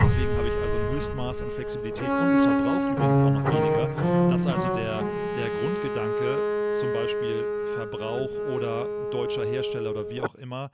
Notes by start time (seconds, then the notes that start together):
0.00 G#3
2.00 C#4
2.97 C#3
3.50 D#3
4.00 F3
4.51 F#3
4.99 G#3